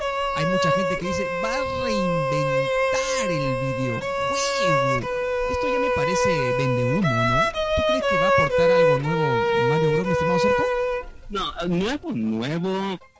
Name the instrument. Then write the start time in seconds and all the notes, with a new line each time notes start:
violin
0.00 C#5
1.02 C5
4.01 C#5
5.01 B4
7.03 E5
7.53 D#5
8.01 C#5
8.50 B4
9.03 A#4
10.03 B4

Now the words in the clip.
hay mucha gente que dice, va a reinventar el videojuego. Esto ya me parece vende humo, ¿no? ¿Tú crees que va a aportar algo nuevo Mario Bros, mi estimado Serpo? No, nuevo, nuevo.